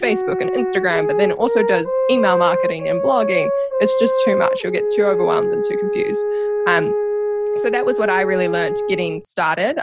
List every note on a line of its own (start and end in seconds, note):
0.00 0.89 F#4
0.89 1.36 G#4
1.39 1.84 A#4
1.84 2.76 C5
2.78 3.70 C#5
3.70 4.60 C5
4.60 9.22 G#4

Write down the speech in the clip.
Facebook and Instagram, but then also does email marketing and blogging, it's just too much. You'll get too overwhelmed and too confused. Um, so that was what I really learned getting started.